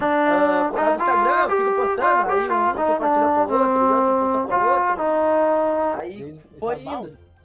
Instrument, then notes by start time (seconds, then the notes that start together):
trombone
0.00 D4
0.77 D#4
0.99 F4
1.48 G4
2.01 F4
2.28 G4
2.49 F4
2.77 D#4
3.00 D4
3.48 C4
4.50 F4
4.97 D#4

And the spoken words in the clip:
Ah, por causa do Instagram, eu fico postando, aí um compartilhou pra outro e outro postou pra outro. Aí Eles- foi eles indo.